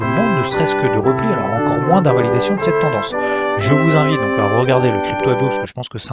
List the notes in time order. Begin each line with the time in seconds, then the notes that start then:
0.00 C3 E4 G4 C5
0.50 G3 D4 B4
1.03 C3 E4 A4
1.54 D3 D4 F#4
1.80 C4
2.04 G3 B3 D4 G4
2.57 A3 E4 A4 C5
3.09 B3 D4 G4 D5
3.59 C4 E5
4.11 D5
4.63 B3 D4 G5
5.18 G3 B4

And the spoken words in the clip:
le moment, ne serait-ce que de repli, alors encore moins d'invalidation de cette tendance. Je vous invite donc à regarder le crypto hebdo parce que je pense que c'est